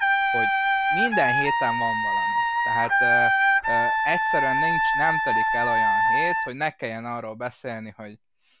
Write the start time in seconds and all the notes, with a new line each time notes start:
0.00 G5
1.10 G#5
1.44 A#5
2.89 G5
3.63 A5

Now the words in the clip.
hogy minden héten van valami. Tehát egyszerűen nincs, nem telik el olyan hét, hogy ne kelljen arról beszélni, hogy